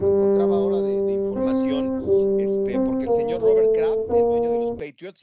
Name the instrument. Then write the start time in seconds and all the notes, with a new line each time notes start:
tuba
0.00 G3
1.34 C4
2.05 G3
2.72 C4
3.06 A#3
3.40 A3
4.09 A#3